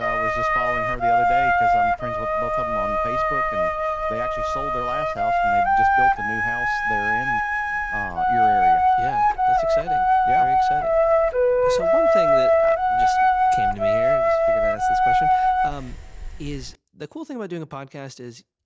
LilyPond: \new Staff \with { instrumentName = "flute" } { \time 4/4 \tempo 4 = 122 dis''2 f''2 | dis''1~ | dis''2~ dis''8 f''4 g''8~ | g''8 gis''2.~ gis''8~ |
gis''8 fis''2 gis''8 fis''8 e''8 | fis''2 e''4 b'4 | e''2 fis''2 | e''2 fis''2 | }